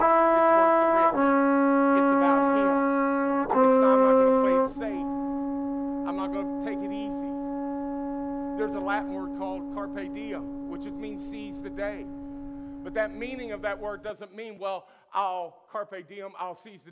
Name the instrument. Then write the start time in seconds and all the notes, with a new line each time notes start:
trombone
0.00 E4
1.13 C#4
3.53 C4
4.69 C#4